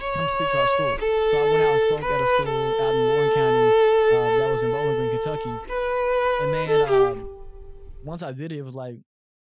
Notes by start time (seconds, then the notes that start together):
0.00 C#5
1.00 A4
2.01 B4
2.45 A4
5.68 B4
6.66 A4
6.88 G4